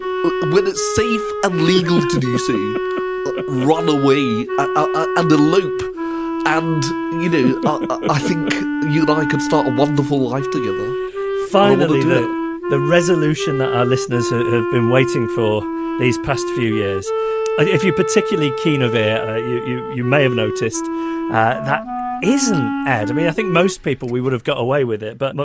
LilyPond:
\new Staff \with { instrumentName = "clarinet" } { \time 4/4 \tempo 4 = 81 fis'4 gis'4 fis'8 f'8 fis'4~ | fis'4 gis'4 fis'2 | e'2. d'4~ | d'2 fis'4 g'8 f'8 |
e'4 f'4 g'4 f'4~ | f'4 e'4 f'8 g'8 a'4~ | a'2. fis'4 | e'4 a8 b8 cis'4 d'8 fis'8 | }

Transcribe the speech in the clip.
uh, when it's safe and legal to do so, uh, run away uh, uh, and elope. And you know, I, I- I think you and I could start a wonderful life together. Finally, the, it. the resolution that our listeners have been waiting for these past few years. Uh, If you're particularly keen of uh, you, you, you may have noticed uh, that isn't Ed. I mean, I think most people we would have got away with it, but my-